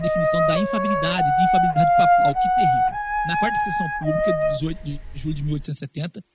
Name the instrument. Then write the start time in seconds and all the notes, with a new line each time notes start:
flute
0.00 D#5
0.55 C#5
1.15 F#5
1.73 F5
2.32 F#5
2.91 G#5
4.02 D#5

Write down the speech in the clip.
definição da infabilidade, de infabilidade papal. Que terrível. Na quarta sessão pública, de 18 de julho de 1870,